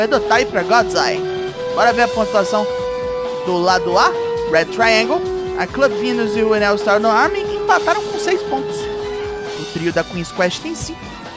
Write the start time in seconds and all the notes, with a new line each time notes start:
0.00 G#4
0.49 F#4
1.53 B4
3.62 A#4
4.65 F#4
5.71 G#4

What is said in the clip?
Edotai e para God's Eye. Bora ver a pontuação do lado A, Red Triangle, a Club Venus e o Enel Stardom Army empataram com 6 pontos. O trio da Queen's Quest tem 5.